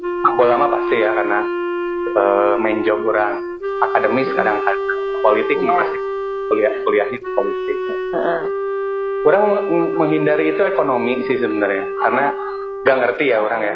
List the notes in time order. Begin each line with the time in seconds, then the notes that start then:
0.00 F4
3.59 G4
7.21 F#4
8.38 G4